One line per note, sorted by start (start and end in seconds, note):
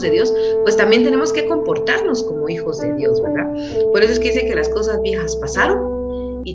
0.02 2.78 A3
2.78 3.00 D4
3.00 3.23 A3
3.23 3.69 D4
3.71 5.53 A3
5.53 6.44 B3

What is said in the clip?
de Dios, pues también tenemos que comportarnos como hijos de Dios, ¿verdad? Por eso es que dice que las cosas viejas pasaron y